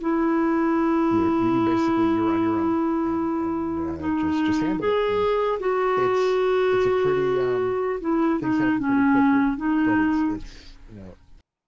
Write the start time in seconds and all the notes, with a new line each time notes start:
0.00 E4
3.99 D#4
4.79 G#4
5.59 F#4
8.00 E4
8.39 D#4
8.78 C#4
9.57 D#4